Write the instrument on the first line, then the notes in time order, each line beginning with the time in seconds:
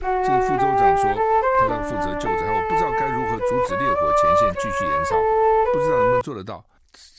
flute
0.02 F#4
0.57 G4
1.15 A4
1.42 C5
1.68 D4
2.25 A4
3.39 B4
3.68 C#5
3.95 D5
4.55 C#5
5.10 A4
5.65 B4